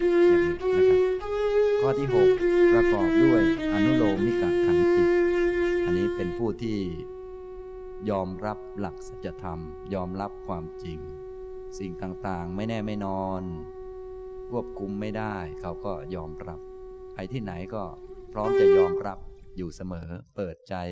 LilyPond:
\new Staff \with { instrumentName = "viola" } { \time 4/4 \tempo 4 = 101 f'4 fis'4 gis'4. fis'8 | f'4 e'4 dis'4 f'4~ | f'2. fis'4~ | fis'1~ |
fis'1~ | fis'1~ | fis'1~ | fis'2. g'4 | }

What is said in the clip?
อย่างนี้นะครับ ข้อที่ 6 ประกอบด้วยอนุโลมิกะขันติ อันนี้เป็นผู้ที่ยอมรับหลักสัจธรรมยอมรับความจริงสิ่งต่างๆ ไม่แน่ไม่นอนควบคุมไม่ได้ เขาก็ยอมรับไปที่ไหนก็พร้อมจะยอมรับอยู่เสมอ เปิดใจ